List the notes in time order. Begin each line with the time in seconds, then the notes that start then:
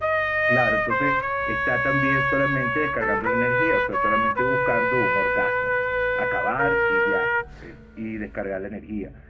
0.00 D#5
0.89 C5
1.21 C#5
3.00 A4
3.24 B4
3.92 C#5
4.35 B4
6.58 A#4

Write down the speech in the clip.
Claro, entonces está también solamente descargando la energía, o sea, solamente buscando un orgasmo, acabar y ya, eh, y descargar la energía.